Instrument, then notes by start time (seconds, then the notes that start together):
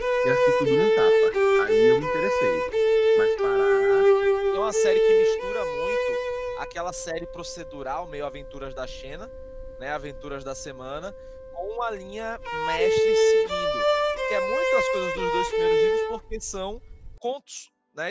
violin
0.00 B4
0.64 A4
1.34 G4
1.67 A4
2.01 B4
2.72 A4
3.37 G4
4.72 A4
5.38 B4
6.73 C5
12.45 A#4
12.78 A4
13.49 D5
14.16 C5
15.16 A#4
15.51 A4